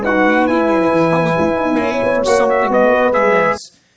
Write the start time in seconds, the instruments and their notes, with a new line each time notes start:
0.00 tuba D#4, trombone F#4, horn B4, trumpet F#5
0.46 tuba E4, trombone E4, trumpet G#5
0.91 tuba E3
1.38 tuba E4
1.57 tuba D#4
1.78 tuba C#4, horn C#5
2.02 tuba B3
2.25 tuba A#3, trombone F#4, trumpet F#5
2.49 trumpet E5
2.68 tuba B3, horn B4, trumpet D#5
3.13 tuba G#3, trombone G#4, trumpet E5